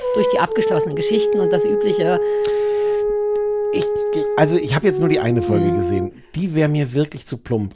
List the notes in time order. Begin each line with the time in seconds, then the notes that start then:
0.00 B4
0.47 A4
0.89 G#4
4.81 F#4
5.25 F4